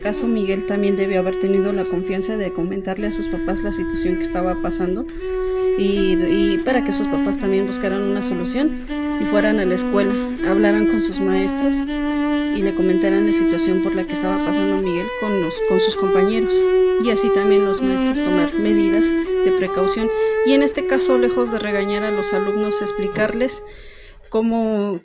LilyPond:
\new Staff \with { instrumentName = "viola" } { \time 4/4 \tempo 4 = 81 fis'1 | e'2. fis'4 | e'4 cis'4 b2 | d'4 b4 e'4 cis'4 |
d'4 e'2 d'4 | b'4 a'8 g'8 fis'4 g'4 | c'8 d'8 e'4 fis'8 g'8 a'4 | fis'4 gis'2. | }